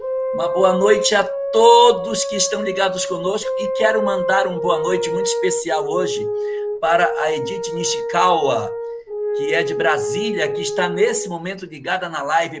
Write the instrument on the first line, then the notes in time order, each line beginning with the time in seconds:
horn
0.00 C5
1.15 C#5
3.41 C5
4.51 A#4
5.67 G#4
6.83 A#4
9.07 G#4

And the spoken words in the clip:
Uma boa noite a todos que estão ligados conosco e quero mandar uma boa noite muito especial hoje para a Edith Nishikawa, que é de Brasília, que está nesse momento ligada na live.